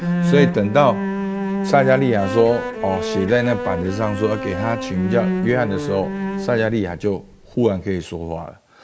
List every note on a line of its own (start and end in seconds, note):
0.00 0.53 F3
0.53 2.17 G3
2.17 2.45 C4
2.48 2.73 B3
2.73 3.29 A3
3.30 3.85 B3
3.87 4.94 C4
4.94 5.48 F#3
5.48 6.01 D3
6.01 6.56 G3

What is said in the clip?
所以等到撒迦利亚说哦，写在那板子上说要给他取名叫约翰的时候，撒迦利亚就忽然可以说话了。